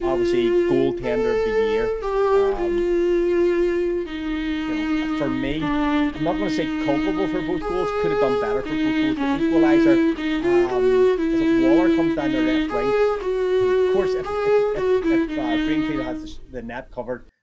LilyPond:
\new Staff \with { instrumentName = "viola" } { \time 4/4 \tempo 4 = 118 f'2 a'2 | g'4 f'2. | dis'2. d'4 | dis'2. gis'4~ |
gis'4 dis'4 cis'8 e'4. | dis'8 f'8 fis'4 e'2 | dis'4 gis'4 fis'2 | gis'4 fis'8 e'8 dis'2 | }